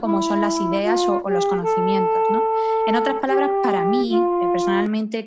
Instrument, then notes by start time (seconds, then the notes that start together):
saxophone
0.00 E4
0.81 F4
1.23 G4
1.60 A4
3.25 G4
4.05 F4